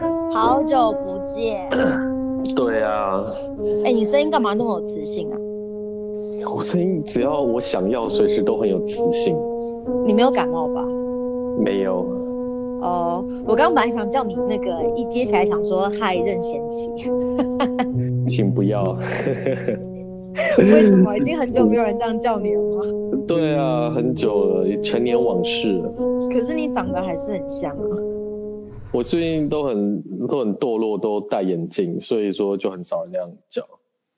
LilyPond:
\new Staff \with { instrumentName = "tuba" } { \time 4/4 \tempo 4 = 67 e'8 dis'8 cis'4 c'4 cis'4 | gis1 | cis'4 gis4 ais4 b4~ | b2. ais4 |
b8 ais8 gis4 ais4 b4 | b,4 fis2 b4 | ais4 gis4 dis4 gis4 | ais4 b4 cis'4 gis4 | }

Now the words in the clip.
好久不见。对啊。哎、欸，你声音干嘛那么有磁性啊？我声音只要我想要，随时都很有磁性。你没有感冒吧？没有。哦，我刚刚本来想叫你那个一接起来想说嗨任贤齐。请不要。为什么已经很久没有人这样叫你了吗？对啊，很久了，陈年往事了。可是你长得还是很像啊。我最近都很都很堕落，都戴眼镜，所以说就很少人这样叫。